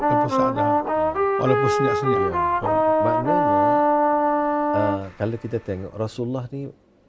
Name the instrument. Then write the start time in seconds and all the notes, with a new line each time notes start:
trombone
0.00 D4
0.28 C4
0.54 D4
0.87 D#4
1.14 G4
1.45 G#4
2.02 G4
2.32 F4
2.66 D#4
3.24 D4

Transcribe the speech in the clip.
Ada pusat dah. Walaupun senyap-senyap. Ya. Ha. Maknanya uh, kalau kita tengok Rasulullah ni